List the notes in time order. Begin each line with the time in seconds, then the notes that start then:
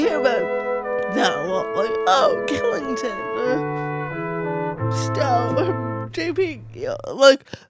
0.00 G#3 B3 B4 E5
0.83 D5
1.47 A3 E4 A4 C#5
2.14 G#3 B4 D5
2.78 A3 A4 C#5
3.44 D3 F#4 B4
4.09 E3 E4 G#4
4.43 D4
4.78 A2 C4 E4 A4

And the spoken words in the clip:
hear about that a lot, like oh Killington, or Stowe, or Jay Peak. you know, Like